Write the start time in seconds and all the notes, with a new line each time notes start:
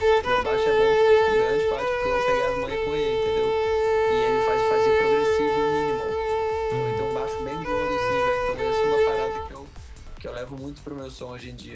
0.00 A4
0.23 B4
0.44 A4
1.77 B4
2.69 A4
7.64 B4
8.58 A4